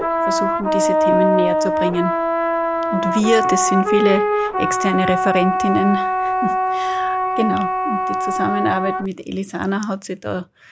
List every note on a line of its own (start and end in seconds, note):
0.00 0.63 E4
0.63 1.92 D#4
1.93 3.22 E4
3.23 3.85 F#4
3.85 4.50 G#4
4.52 9.04 F#4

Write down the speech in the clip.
versuchen, diese Themen näher zu bringen. Und wir, das sind viele externe Referentinnen, Genau. Und die Zusammenarbeit mit Elisana hat sich da